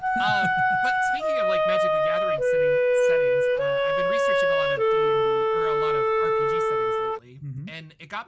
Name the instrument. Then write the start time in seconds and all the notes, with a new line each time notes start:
clarinet
0.00 F#5
1.19 D#5
2.38 B4
3.58 C#5
4.77 A4